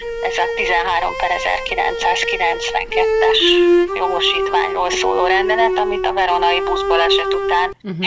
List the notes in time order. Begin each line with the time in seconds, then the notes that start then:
0.01 A#4
0.96 C5
1.68 A#4
2.91 A4
3.40 F4
3.87 G4
4.85 F#4
6.27 G4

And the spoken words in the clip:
Ez a 13 per 1992-es jogosítványról szóló rendelet, amit a veronai buszbaleset után uh-huh.